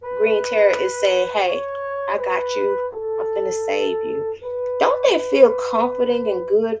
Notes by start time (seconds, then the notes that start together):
0.01 B4
1.46 C#5
2.18 B4
2.93 A4
4.41 B4